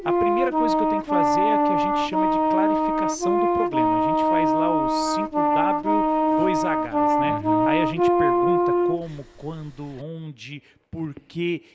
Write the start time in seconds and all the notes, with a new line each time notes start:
0.00 F4
0.49 D#4
1.04 D4
2.09 D#4
3.16 F4
3.69 D#4
5.29 D4
5.81 D#4
6.88 D4
7.41 D#4
7.94 F4